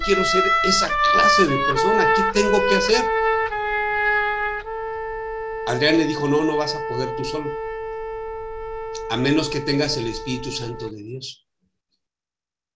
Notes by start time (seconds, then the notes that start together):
0.00 E5
0.88 D5
1.46 C#5
1.74 A4
2.34 B4
2.92 A4
3.50 G#4
4.63 A4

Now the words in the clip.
quiero ser esa clase de persona, ¿qué tengo que hacer? Adrián le dijo, no, no vas a poder tú solo, a menos que tengas el Espíritu Santo de Dios.